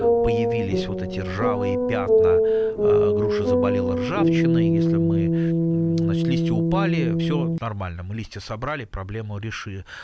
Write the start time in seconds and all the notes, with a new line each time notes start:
0.00 A#3
0.70 F#3
1.40 B3
2.06 A3
2.77 G#3
3.44 B3
4.16 E3